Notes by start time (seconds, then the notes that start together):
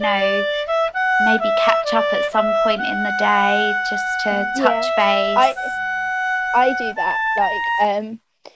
0.00 D5
0.67 E5
0.93 F#5
1.39 E5
1.84 D5
2.31 E5
2.77 F#5
4.61 E5
5.55 F#5
6.95 A5
7.40 A#5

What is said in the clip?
know maybe catch up at some point in the day just to touch base. I I do that. Like, um,